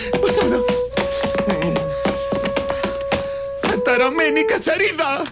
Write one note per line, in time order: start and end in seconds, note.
0.00 0.90 B4
0.90 3.67 C#5
3.69 4.13 B4
4.13 4.59 A4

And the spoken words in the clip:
Πώς το εδώ. Καταραμένη κατσαρίδα.